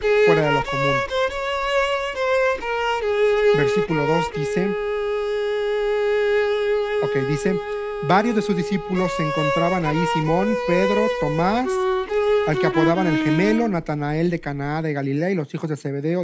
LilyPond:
\new Staff \with { instrumentName = "violin" } { \time 4/4 \tempo 4 = 139 gis'4 ais'8 cis''4 c''8 cis''4~ | cis''4 c''4 ais'4 gis'4~ | gis'4 ais'4 gis'2~ | gis'1~ |
gis'1~ | gis'8. cis''2 b'16 ais'8. b'16~ | b'2. fis'4 | gis'4 fis'8 e'8 dis'2 | }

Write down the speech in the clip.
fuera de lo común. Versículo 2 dice, ok, dice, Varios de sus discípulos se encontraban ahí, Simón, Pedro, Tomás, al que apodaban el gemelo, Natanael de Canaá de Galilea y los hijos de Zebedeo